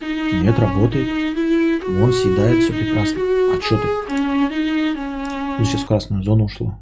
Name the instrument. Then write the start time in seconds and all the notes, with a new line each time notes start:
viola
0.01 D#4
0.44 C#4
0.91 D#4
1.35 E4
1.81 F#4
2.48 E4
2.70 D#4
3.15 F#4
3.61 G#4
4.07 C#4
4.50 D#4
4.95 C#4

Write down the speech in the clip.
Нет, работает. Вон съедает все прекрасно. А что ты? Сейчас в красную зону ушло.